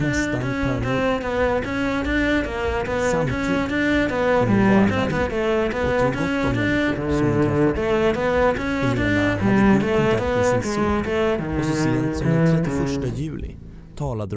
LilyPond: \new Staff \with { instrumentName = "cello" } { \time 4/4 \tempo 4 = 147 d'4 cis'4 c'4 b4 | cis'4 d'4 ais4 b4 | cis'4 d'4 b4 g4 | c'8 b8 a4 b4 cis'4 |
d'4 d2 a4 | b4 cis'4 d'4 g4 | a4 b4 gis4 a4 | dis2 e4 cis4 | }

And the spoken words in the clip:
nästan paranoid. Samtidigt kunde hon vara naiv och tro gott om människor som hon träffade. Elena hade god kontakt med sin son och så sent som den 31 juli talade